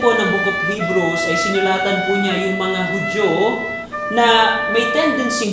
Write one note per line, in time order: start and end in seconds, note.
0.00 0.78 D5
0.79 1.54 E5
1.54 2.30 F#5
2.30 3.86 E5
3.91 5.44 D5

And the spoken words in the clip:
po ng book of Hebrews ay sinulatan po niya yung mga Hudyo na may tendency